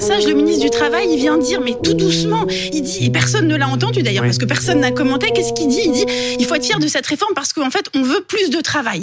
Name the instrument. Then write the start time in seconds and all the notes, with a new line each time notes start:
tuba
0.00 G#3
0.59 A#3
1.20 B3
1.81 E3
2.39 F#3
2.99 B2
4.67 B3
5.27 A#3
5.85 B3